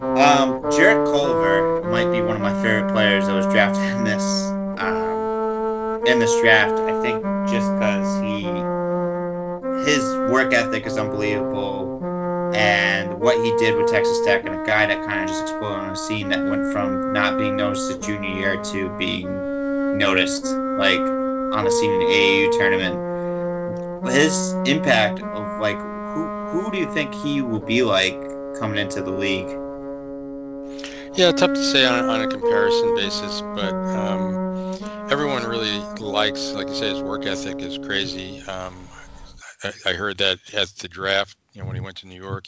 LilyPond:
\new Staff \with { instrumentName = "bassoon" } { \time 4/4 \tempo 4 = 50 c8 d8 e8 f8 g2 | a4 ais8 a8 g4 f4 | c'4 c4 f4 ais4 | dis'4. cis'8 c'4 gis4 |
cis'4 c'4 ais4 f4 | fis4 gis2 cis4~ | cis2 cis'8 c'8 ais8 gis8 | fis4 gis4 cis2 | }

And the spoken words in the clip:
Um, Jarrett Culver might be one of my favorite players that was drafted in this um, in this draft. I think just because he his work ethic is unbelievable, and what he did with Texas Tech, and a guy that kind of just exploded on a scene that went from not being noticed his junior year to being noticed, like on a scene in the AAU tournament. His impact of like who who do you think he will be like coming into the league? Yeah, tough to say on, on a comparison basis, but um, everyone really likes, like you say, his work ethic is crazy. Um, I, I, heard that at the draft, you know, when he went to New York,